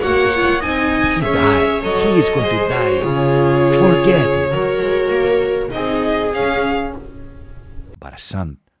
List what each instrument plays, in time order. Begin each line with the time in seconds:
0.00 double bass A#3, viola F#4 C#5, violin F#5
0.35 viola F4
0.60 double bass C4, viola D#4 D#5, violin G#5
1.21 double bass C#4, viola G#4 C#5, violin E5
1.81 double bass F#3, viola A4, violin D#5
2.41 double bass G#3, viola G#4 C5
2.69 viola F#4, violin C#5
3.02 double bass C#3, viola F4 G#4
4.50 double bass F#3, viola F#4 A#4
4.82 double bass G#3
5.09 double bass A#3
5.70 double bass C4, viola D#4 G#4, violin D#5
6.33 viola C#4, double bass C#4, violin F5